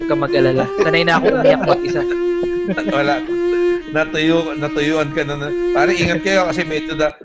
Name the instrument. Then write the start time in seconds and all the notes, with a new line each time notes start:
viola
0.00 E4
0.27 F4
0.56 G4
1.10 C4
1.63 F4
2.70 D#4
3.27 F4
3.80 D#4
5.47 F4
6.01 D#4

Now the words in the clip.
Huwag kang mag-alala. Sanay na ako umiyak mag-isa. Wala. Natuyo, natuyuan ka na. Pare, ingat kayo kasi medyo the,